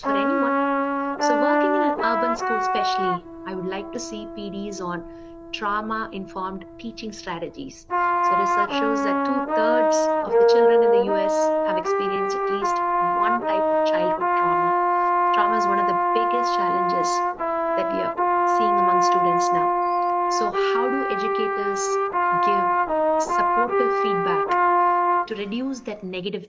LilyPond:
\new Staff \with { instrumentName = "trombone" } { \time 4/4 \tempo 4 = 76 cis'4. d'4 e'8 fis'4 | e'1~ | e'2 f'4 cis'4 | dis'4 ais4 dis'4 g'4 |
f'4 dis'4 f'2~ | f'2 e'4 f'4~ | f'2 g'2 | f'4 dis'8 f'8 g'4 f'4 | }